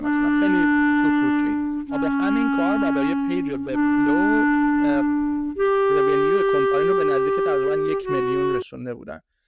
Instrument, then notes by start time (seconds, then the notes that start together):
clarinet
0.00 D4
1.86 C#4
3.70 D4
5.56 G4
8.02 F#4